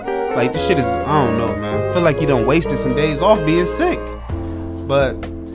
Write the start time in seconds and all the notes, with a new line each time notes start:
0.00 A#3 C#4 A#4 F#5
0.27 C4 D#4
0.52 C#4 F4 G#4 F5
0.80 C#5
1.06 G3 A#4 D#5
1.58 G#3 G#4 C5
1.82 F#4
2.09 C#3 F4 G#4 C#5
2.60 G3 D#4 A#4 D#5
3.14 G#3 G#4 C5